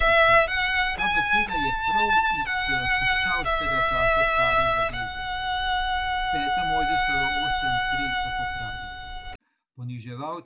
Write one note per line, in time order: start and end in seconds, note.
0.00 0.47 E5
0.47 0.97 F#5
0.98 1.47 G#5
1.48 2.45 A5
2.45 3.44 F#5
3.44 4.92 E5
4.92 9.35 F#5